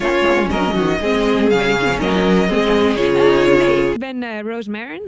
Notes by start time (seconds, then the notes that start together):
0.00 A#3 C#4 F4 C#5
0.24 G#3
0.50 F#3 A#4 D#5
0.74 D#3 F#4
1.00 G#3 C4 G#4
1.49 C#3 C#4 F5
1.99 F#3 A#4 D#5
2.48 G#3 C4 G#4
2.95 C#3 F4 C#5